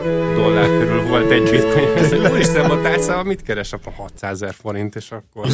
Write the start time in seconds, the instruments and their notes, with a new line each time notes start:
0.00 cello E3, viola E4, violin B4
0.07 violin G#4
1.07 cello A2, violin A4 C#5
2.11 cello E3, violin B4
2.65 violin G#4
2.92 viola D4